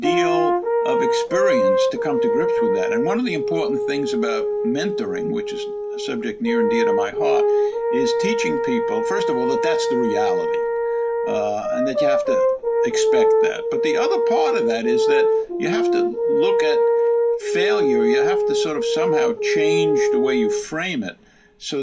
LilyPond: \new Staff \with { instrumentName = "horn" } { \time 4/4 \tempo 4 = 93 f'4 ais'4 c''4 ais'4~ | ais'4 gis'2.~ | gis'2 ais'4 gis'4 | ais'1~ |
ais'2 dis''8 d''8 c''8 ais'8 | a'4 ais'2 a'4 | f'4 ais'2 gis'4~ | gis'4 ais'4 gis'2 | }